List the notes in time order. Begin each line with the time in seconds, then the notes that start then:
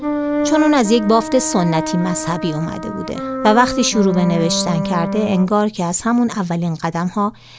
0.00 D4
0.83 D#4
3.13 C4
3.90 G3